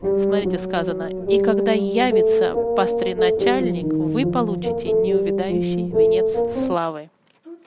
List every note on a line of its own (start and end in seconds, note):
0.02 0.44 G3
0.44 1.26 F#3
1.26 2.09 G3
2.09 2.52 A3
2.54 3.17 A#3
3.17 3.38 A3
3.39 3.59 G3
3.59 3.80 F3
3.80 4.21 D#3
4.21 4.63 F3
4.63 4.84 A#3
4.86 5.06 A3
5.06 5.48 G3
5.49 5.91 F3
5.93 6.34 A3
6.34 6.54 A#3
6.54 6.74 C4